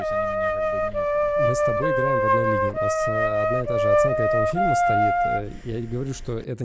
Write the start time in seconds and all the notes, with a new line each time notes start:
0.00 D#5
0.93 D5
1.81 C5
2.73 D#5
3.65 D5
4.07 D#5
4.54 F5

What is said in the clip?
есть они меня как бы не это... Мы с тобой играем в одной лиге. У нас э, одна и та же оценка этому фильму стоит. Э, Я говорю, что это